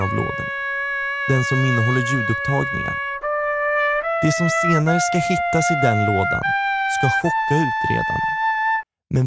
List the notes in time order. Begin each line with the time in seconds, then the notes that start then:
0.00 C#5
3.22 D5
4.02 E5
4.85 F5
6.42 G5
7.24 A5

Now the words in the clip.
av lådorna, den som innehåller ljudupptagningar. Det som senare ska hittas i den lådan ska chocka utredarna. Men